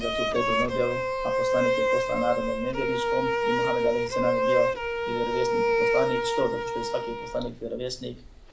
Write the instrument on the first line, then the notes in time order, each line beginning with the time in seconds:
violin
0.00 D#5
0.33 C#5
0.68 C5
2.73 A#4
4.10 C5
4.75 A#4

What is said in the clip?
za tu prethodnu objavu, a poslanik je poslan narodnom nevjerničkom i Muhammed a.s. je bio i vjerovjesnik i poslanik. Što? Zato što je svaki poslanik vjerovjesnik,